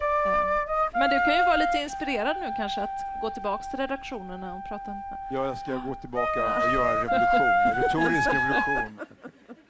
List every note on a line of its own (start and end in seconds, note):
0.00 0.66 D5
0.66 0.89 D#5
0.93 1.82 F5
1.82 6.14 G5
6.14 7.05 D#5
7.06 7.71 F5
7.71 7.94 F#5
7.96 8.87 G#5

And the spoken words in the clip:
Eh, Men du kan ju vara lite inspirerad nu kanske att gå tillbaka till redaktionerna och prata. Ja, jag ska gå tillbaka och göra revolution, retorisk revolution.